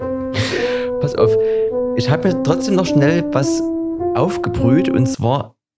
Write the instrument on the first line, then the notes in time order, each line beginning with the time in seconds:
tuba
0.00 C4
0.57 B3
1.15 A3
1.70 B3
2.28 C4
2.86 D4
3.42 E4
3.99 F4
4.57 C4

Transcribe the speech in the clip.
Pass auf, ich habe mir trotzdem noch schnell was aufgebrüht und zwar